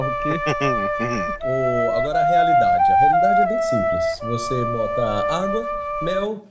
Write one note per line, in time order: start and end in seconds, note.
0.00 1.38 D5
1.39 2.09 E5
2.11 2.78 F5
2.78 3.12 G5
3.12 3.45 F5
3.45 4.15 E5
4.19 6.26 D5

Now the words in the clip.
o quê. O, agora a realidade. A realidade é bem simples. Você bota água, mel,